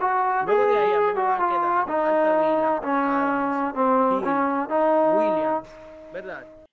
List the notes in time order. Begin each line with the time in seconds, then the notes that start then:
0.00 F#4
0.47 G#4
1.16 F#4
1.39 F4
1.87 D#4
2.82 C#4
3.74 C4
4.24 C#4
4.69 D#4